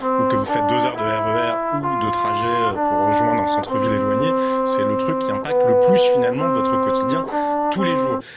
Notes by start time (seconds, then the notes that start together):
0.00 C4
0.48 D4
0.94 E4
1.82 F4
2.74 D4
3.68 C4
5.45 B3
6.36 C4
7.31 D4
7.76 C4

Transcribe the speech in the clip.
ou que vous faites deux heures de RER e ou de trajet pour rejoindre un centre-ville éloigné, c'est le truc qui impacte le plus finalement votre quotidien tous les jours.